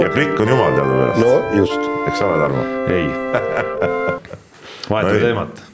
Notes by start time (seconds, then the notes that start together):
0.00 G3 G4 A#4 E5
0.43 A3 F4 C5 A5
0.82 B3 D5 G5
1.26 C#4 E4 A4
1.68 D4 F4 F5
2.12 B4
2.52 C4 G4 C5 E5
3.37 A#3
3.75 A3 C4 F5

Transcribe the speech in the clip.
ja klikk on jumal teadupärast. no just. eks ole, Tarmo? ei vahetame no, teemat.